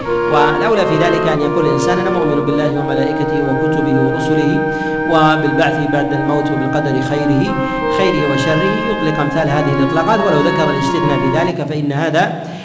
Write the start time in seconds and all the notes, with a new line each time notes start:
0.00 A#3 F4 A#4 C#5
0.69 A3 F#4 C5 D#5
1.36 A#3 F4 A#4 D5
2.05 A#2
2.73 D#3 D#4 G5
6.11 D#4
7.10 D4
7.45 C4 C5
7.79 A#3
8.12 G#3 G#5
9.46 C#4 F4 C#5
10.13 F#3 F#4 A#5
10.84 F4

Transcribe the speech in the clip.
والأولى في ذلك أن يقول الإنسان أنا مؤمن بالله وملائكته وكتبه ورسله وبالبعث بعد الموت وبالقدر خيره خيره وشره يطلق أمثال هذه الإطلاقات. ولو ذكر الاستثناء في ذلك فإن هذا